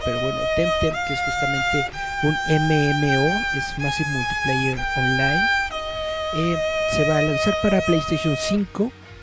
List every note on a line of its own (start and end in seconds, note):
0.00 0.93 D#5
0.93 1.88 F5
1.93 3.78 G5
3.78 4.74 G#5
4.76 5.70 G5
5.70 8.56 D#5